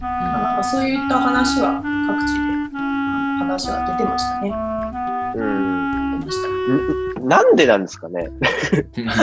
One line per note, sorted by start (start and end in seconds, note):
0.01 0.90 B3
0.91 1.80 C#4
1.80 2.70 D4
2.70 3.60 C#4
3.61 4.47 B3
4.47 4.91 A3
4.91 5.36 B3
5.36 6.25 C#4
6.25 7.14 F#4